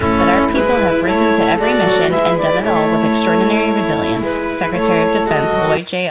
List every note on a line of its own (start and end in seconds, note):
0.00 0.54 A3
0.00 0.50 C#4
0.00 1.05 E4
0.00 0.52 A4
0.52 1.08 G#3
0.52 1.57 E4
0.52 1.05 B4
1.05 1.55 A3
1.05 2.08 A4
1.05 1.57 C#5
1.55 1.82 G#3
1.55 2.12 F#4
1.55 2.10 D5
1.83 2.10 F#3
2.08 2.63 G#3
2.08 5.26 E4
2.08 2.61 B4
2.08 2.37 E5
2.37 2.62 D5
2.62 4.20 A3
2.62 4.22 A4
2.62 4.20 C#5
4.20 4.72 G#3
4.20 4.74 B4
4.72 5.25 A3
4.72 5.78 A4
4.72 5.27 C#5
5.25 5.51 G#3
5.25 5.78 F#4
5.25 5.78 D#5
5.51 5.78 F#3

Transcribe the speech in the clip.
but our people have risen to every mission and done it all with extraordinary resilience, Secretary of Defense Lloyd J.